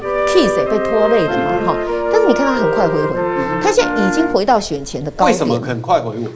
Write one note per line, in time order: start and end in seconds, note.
0.00 0.64 B3
0.00 1.25 G4
0.00 0.63 D5
0.00 0.65 D5
0.64 0.93 C4
0.64 1.86 C5
0.64 1.27 D#5
0.93 1.24 A#3
1.25 1.86 A3
1.25 2.50 F4
1.25 1.58 F5
1.58 1.89 D#5
1.86 2.49 A#3
1.86 3.11 A#4
1.86 2.52 D5
2.52 3.12 D#3
2.52 3.13 G4
2.52 3.77 C5
3.12 3.74 F3
3.12 3.44 F4
3.12 3.76 A4
3.44 3.74 D#4
3.74 4.39 A#2
3.74 4.37 D4
3.74 4.39 F4
3.74 4.39 A#4